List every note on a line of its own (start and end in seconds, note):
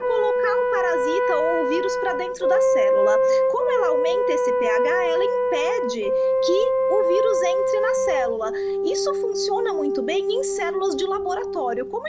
0.00 2.39 B4
2.39 3.57 C5
3.57 5.97 B4
6.01 8.41 C5
8.41 11.99 G4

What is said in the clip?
colocar o parasita ou o vírus para dentro da célula. Como ela aumenta esse pH, ela impede que o vírus entre na célula. Isso funciona muito bem em células de laboratório. Como